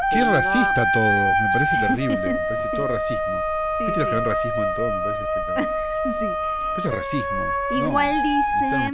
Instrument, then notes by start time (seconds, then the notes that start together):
flute
0.00 G5
1.97 D#5
6.89 C#5
7.89 G#5